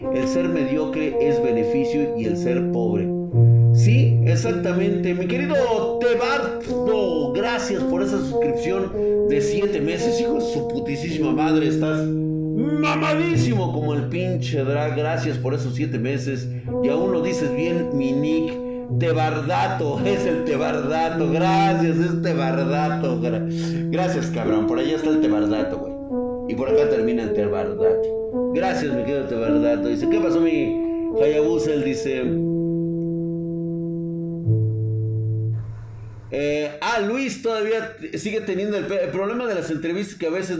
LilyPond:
\new Staff \with { instrumentName = "tuba" } { \time 4/4 \tempo 4 = 54 c'4 ais4 f4 ais,4 | f4 ais4 b4 c'8 ais8 | gis4 ais4 dis2 | b,2. b4~ |
b4 b,4 b4 e4~ | e2 e'8 dis'8 cis'8 b8 | a8 gis8 a8 b8 cis'8 d'8 e'4 | a4 e2 a,4 | }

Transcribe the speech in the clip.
El ser mediocre es beneficio y el ser pobre. Sí, exactamente. Mi querido Tebardo, gracias por esa suscripción de siete meses. Hijo de su putísima madre, estás mamadísimo como el pinche drag. Gracias por esos siete meses. Y aún no dices bien mi nick. Tebardato, es el Tebardato, gracias, es Tebardato. Gracias, cabrón, por allá está el Tebardato, güey. Y por acá termina el Tebardato. Gracias, mi querido Tebardato. Dice, ¿qué pasó, mi Hayabusa? Él dice... Eh, ah, Luis todavía sigue teniendo el, el, problema de las entrevistas que a veces